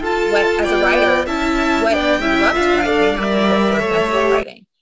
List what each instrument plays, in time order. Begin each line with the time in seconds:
0.00 cello F4, viola F4, violin A4 A5
0.62 cello B3, violin D5 G5
1.25 cello C#4, viola E4, violin E5 A5
1.89 cello B3, viola D4, violin D5 G5
2.19 cello C#4, viola E4, violin E5
2.53 cello D4, viola F4, violin F5
2.84 viola A4, violin D5
3.17 cello G3, viola A#4, violin E5
3.79 cello A3, viola A4, violin C#5
4.12 viola G4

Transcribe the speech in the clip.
what as a writer, what we love to write may not be what we're best at writing,